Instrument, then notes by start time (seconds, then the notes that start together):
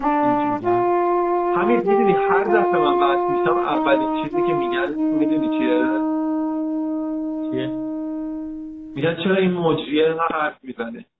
saxophone
0.00 D4
0.61 F4
1.83 G4
2.43 F4
3.67 D#4
4.29 F4
4.88 D#4